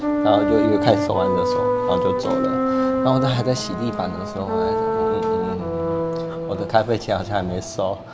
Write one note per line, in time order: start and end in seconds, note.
0.00 1.11 D4
1.12 2.22 B3
2.22 3.33 C4
3.33 4.44 G#3
4.45 5.57 A3
5.57 6.68 E3